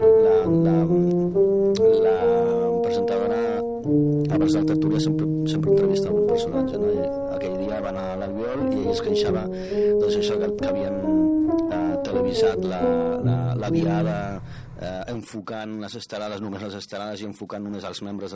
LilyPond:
\new Staff \with { instrumentName = "tuba" } { \time 4/4 \tempo 4 = 136 a4 e4 f4 g4 | a4 ais2.~ | ais8. d4 dis2~ dis16~ | dis8. g4 gis8 ais8 c'8 gis8 cis'16~ |
cis'2.~ cis'8 c'8 | ais8 gis8 fis4 gis2 | cis'4 dis'4 e'8 dis'8 cis'8 b8 | a8 fis8 b4 b,4 e4 | }